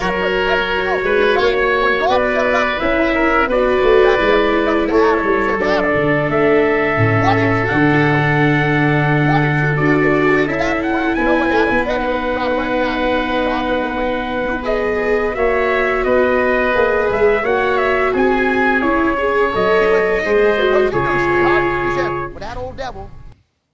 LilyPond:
<<
  \new Staff \with { instrumentName = "trumpet" } { \time 4/4 \tempo 4 = 86 cis''2. d''4 | e''4 d''2 cis''4 | d''4 e''2 fis''4~ | fis''2 d''4 e''8 fis''8 |
gis''4 fis''2.~ | fis''4 dis''4 e''4 dis''4~ | dis''8 e''8 fis''8 e''8 gis''4 cis''4 | dis''2 cis''2 | }
  \new Staff \with { instrumentName = "oboe" } { \time 4/4 ais'4. b'8 cis''4 b'4~ | b'8 ais'8 b'2 a'4~ | a'1~ | a'1 |
b'1~ | b'2 cis''4 b'4~ | b'4 cis''4 gis'4. cis''8~ | cis''4 c''4 gis'2 | }
  \new Staff \with { instrumentName = "viola" } { \time 4/4 fis'1 | e'4 fis'4 e'2 | d'2 cis'4 d'4~ | d'2 fis'4 e'4~ |
e'4 dis'2.~ | dis'4 gis'4 fis'2 | gis'4 fis'2 e'8 gis'8 | a'4 gis'8 fis'8 f'2 | }
  \new Staff \with { instrumentName = "tuba" } { \time 4/4 fis4. gis8 ais4 b4 | cis'4 b8 a8 gis4 a8 g8 | fis8 d8 a4 a,4 d4~ | d2 d'4 cis'4 |
b8 a16 b2.~ b16~ | b2 ais4 b4 | ais8 gis8 ais4 c'4 cis'4 | fis4 gis4 cis2 | }
>>